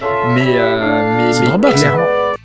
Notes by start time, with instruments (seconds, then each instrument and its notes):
0.00 tuba C#4, trombone F4, horn A4, trumpet E5
0.40 trombone E4, horn G4
0.79 trombone D4, tuba D4, horn A4, trumpet F5
1.57 tuba G#3, trombone B3, horn B4, trumpet E5
1.97 trumpet D5